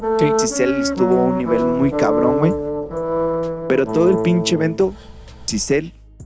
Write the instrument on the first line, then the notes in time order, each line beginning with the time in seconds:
bassoon
0.00 A3
0.48 C#4
0.96 F#3
1.44 E3
1.90 D3
2.89 E3
3.83 A2